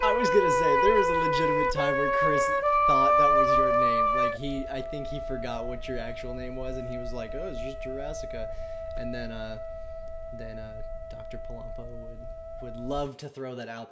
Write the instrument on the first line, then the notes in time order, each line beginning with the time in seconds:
flute
0.00 B4
1.75 C#5
2.62 D5
4.34 E5